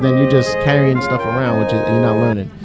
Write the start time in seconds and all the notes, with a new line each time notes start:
0.00 C4 G4 C5 D#5
0.44 G#3 G#4
0.94 C#4 F4 G#4 F5
1.15 A#4 G5
1.41 C4 D#4 C5 G#5
1.66 A#3
1.89 G#3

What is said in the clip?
then you're just carrying stuff around, which is you're not learning.